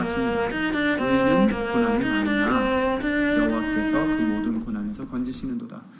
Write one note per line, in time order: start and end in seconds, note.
0.00 0.50 A#3
0.50 0.73 D#4
0.73 0.98 D4
0.98 1.48 C4
1.51 2.01 A#3
2.02 2.25 D#4
2.25 2.50 D4
2.50 3.00 C4
3.01 3.49 D4
3.49 4.49 D#4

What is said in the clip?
하십니다. 의인은 고난이 많으나 여호와께서 그 모든 고난에서 건지시는도다.